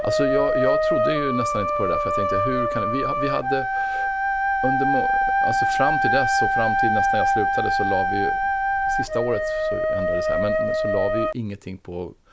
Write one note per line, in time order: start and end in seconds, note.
0.00 1.13 D#5
1.14 3.40 D5
3.40 9.06 G5
9.07 11.33 D#5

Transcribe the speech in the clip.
Alltså jag, jag trodde ju nästan inte på det där för jag tänkte hur kan vi, vi hade under, alltså fram till dess och fram till nästan jag slutade så la vi ju, sista året så ändrades det här, men, så la vi ju ingenting på